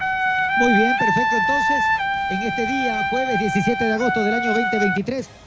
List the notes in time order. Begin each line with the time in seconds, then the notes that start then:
0.00 F#5
0.50 G5
0.98 A5
1.98 G5
3.99 F#5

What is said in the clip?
Muy bien, perfecto. Entonces, en este día, jueves 17 de agosto del año 2023,